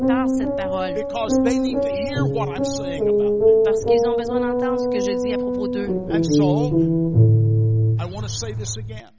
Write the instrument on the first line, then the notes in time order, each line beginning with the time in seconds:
tuba
0.00 C4
0.42 C#4
1.28 C4
1.73 C#4
2.15 C#3
2.57 C#4
2.98 G#3
3.39 A3
3.85 A#3
4.27 B3
5.87 F#3
6.09 E3
6.27 D3
6.70 E3
7.14 A2